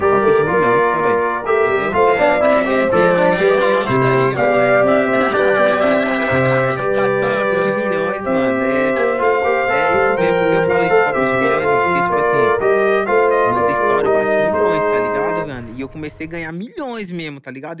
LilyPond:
<<
  \new Staff \with { instrumentName = "trumpet" } { \time 4/4 \tempo 4 = 124 d''2. e''4 | f''4 e''4 d''2 | c''4 f''4 e''4 d''4 | e''2 d''2~ |
d''4 e''2 f''4~ | f''4 g''4 f''4 e''4 | f''4 d''4 dis''4 f''8 dis''8 | d''4 dis''4 c''2 | }
  \new Staff \with { instrumentName = "horn" } { \time 4/4 ais'1 | c''8 d''4 c''4. b'4 | g'4 d''4. c''8 b'8 d''8~ | d''8 c''16 b'16 c''4 b'2~ |
b'4 c''2.~ | c''1~ | c''4 ais'2 c''4 | ais'2 gis'2 | }
  \new Staff \with { instrumentName = "trombone" } { \time 4/4 g'4 f'2 g'4 | f'8 d'8 e'8 g'8 a'8 d'8 g'8 f'8 | e'4 g'2.~ | g'1~ |
g'2. f'8 g'8 | a'4 ais'4. a'8 g'4 | f'2 g'4 f'4~ | f'4 dis'2. | }
  \new Staff \with { instrumentName = "tuba" } { \time 4/4 g8 a8 ais2 a8 g8 | a8 b8 c'4 f4 g4 | c4 b4 c'4 g8 b8 | c'4 c4 g2~ |
g4 c'4. ais8 a8 ais8 | a8 g8 f8 e8 f8 a8 c'8 ais8 | a8 f8 ais8 a8 g4 a4 | ais8 gis8 g4 gis2 | }
>>